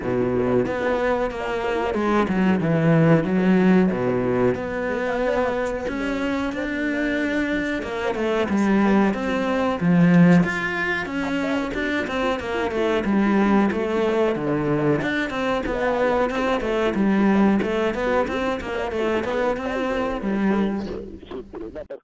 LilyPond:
\new Staff \with { instrumentName = "cello" } { \time 4/4 \tempo 4 = 92 b,4 b4 ais4 gis8 fis8 | e4 fis4 b,4 b4~ | b4 cis'4 d'2 | ais8 a8 g4 c'4 f4 |
f'4 cis'4 d'8 c'8 ais8 a8 | g4 a4 d4 d'8 c'8 | b4 c'8 a8 g4 a8 b8 | c'8 ais8 a8 b8 c'4 g4 | }